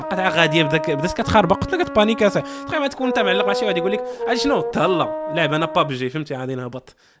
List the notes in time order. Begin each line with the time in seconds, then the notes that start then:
0.00 D#4
1.20 C#4
2.97 B3
4.15 A#3
4.74 D#4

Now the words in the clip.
بقات غادية بدات بدات كتخربق. قلت لها كتبانيكا صاحبي تخيل ما تكون أنت معلق مع شي واحد يقول لك هادي شنو تهلا لعب أنا بابجي فهمتي؟ غادي نهبط.